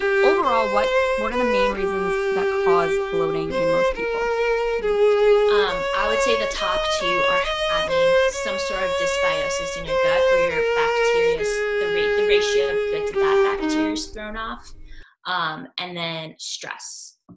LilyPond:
\new Staff \with { instrumentName = "violin" } { \time 4/4 \tempo 4 = 137 g'4 c''2 b'4 | g'1 | c''4 ais'2 gis'4~ | gis'4 cis''2 dis''4 |
cis''4 dis''4 c''4 cis''4~ | cis''2~ cis''8 c''4. | ais'2 gis'2~ | gis'2 g'4 dis'4 | }